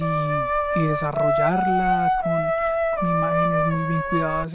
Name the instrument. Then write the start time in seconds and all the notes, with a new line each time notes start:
flute
0.00 D5
1.13 E5
1.49 F#5
2.22 E5
2.96 D5
3.70 C#5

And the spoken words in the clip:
y, y desarrollarla con, con imágenes muy bien cuidadas